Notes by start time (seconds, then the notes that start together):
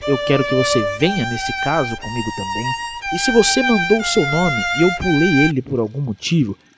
0.01 D5
1.00 G5
2.01 A#5
3.01 G5
3.99 F5
5.00 G5